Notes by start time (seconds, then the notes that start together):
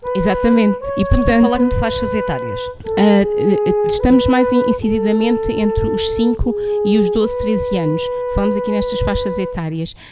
0.02 B4
0.80 C#5
1.56 B4
2.84 A4
3.20 G#4
3.99 B4
4.81 A4
6.42 G#4
7.19 B4